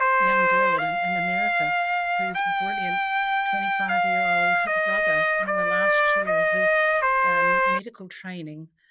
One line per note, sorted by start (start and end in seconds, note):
0.00 0.78 C5
0.78 2.33 F5
2.34 3.89 G5
3.89 4.66 F5
4.66 5.44 D#5
5.46 6.24 D5
6.26 7.02 D#5
7.02 7.79 C5